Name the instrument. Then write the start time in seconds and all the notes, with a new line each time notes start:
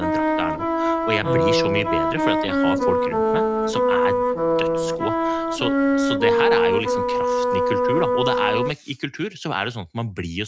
bassoon
0.00 D#4
0.58 E4
1.22 E3
1.83 E4
2.15 D#4
2.47 C#4
2.78 B3
3.10 A3
3.72 B3
4.34 E3
4.98 E4
5.58 C#4
6.19 A#3
6.83 B3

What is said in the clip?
den drakta her nå. Og jeg Mm. blir så mye bedre fordi jeg har folk rundt meg som er dødsgode. Så, så det her er jo liksom kraften i kultur. Da. Og det er jo med, i kultur så er det sånn at man blir jo